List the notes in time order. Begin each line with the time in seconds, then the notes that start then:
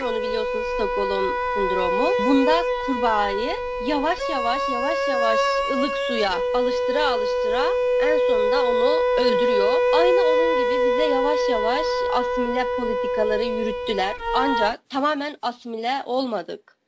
0.00 B4
4.18 C#5
6.32 B4
14.18 A#4